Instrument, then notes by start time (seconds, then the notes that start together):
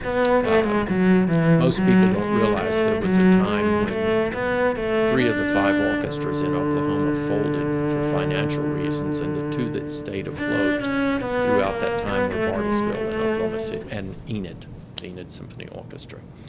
cello
0.04 B3
0.44 A3
0.64 G#3
0.89 F#3
1.27 E3
1.76 F#3
2.14 G#3
2.58 A3
3.03 F#3
3.45 G#3
3.89 A3
4.33 B3
4.75 A3
5.18 D4
6.05 D3
10.38 D4
10.80 C#4
11.20 B3
11.64 A#3
12.09 B3
12.32 A3
12.54 G#3
12.94 A3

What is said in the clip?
Um, most people don't realize there was a time when three of the five orchestras in Oklahoma folded for financial reasons, and the two that stayed afloat throughout that time were Bartlesville and Oklahoma City and Enid, Enid Symphony Orchestra.